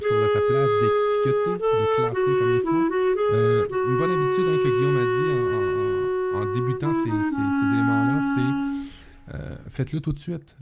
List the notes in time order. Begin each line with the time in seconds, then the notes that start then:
0.00 G#4
1.58 A4
2.11 F#4
2.63 E4
2.89 F#4
3.14 G#4
3.69 F#4
6.81 E4
7.06 D#4
7.30 C#4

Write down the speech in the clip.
chose à sa place, d'étiqueter, de classer comme il faut. Euh, une bonne habitude hein, que Guillaume a dit en, en- en- en débutant ces, ces, ces éléments-là, c'est euh, faites-le tout de suite.